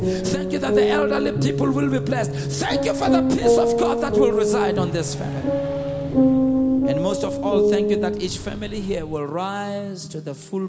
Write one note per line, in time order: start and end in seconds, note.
0.00 0.66 F#3
0.66 1.34 G#3
1.35 2.70 C#3
2.70 3.04 C#4
3.06 3.40 C4
3.41 4.09 A#3
4.09 4.76 G#3
4.76 5.43 C#3
5.43 6.11 C#4
6.14 6.80 C4
6.80 7.48 C#4
7.48 8.17 G#3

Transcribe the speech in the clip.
Thank you that the elderly people will be blessed. Thank you for the peace of God that will reside on this family. And most of all, thank you that each family here will rise to the full